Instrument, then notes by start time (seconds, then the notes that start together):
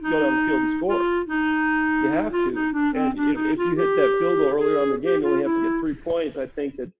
clarinet
0.00 D#4
0.86 F4
1.26 D#4
2.30 F4
2.52 D#4
2.72 D4
2.92 C4
3.14 D4
3.33 D#4
3.56 F4
3.75 G4
4.57 G#4
5.03 G4
5.21 F4
5.42 E4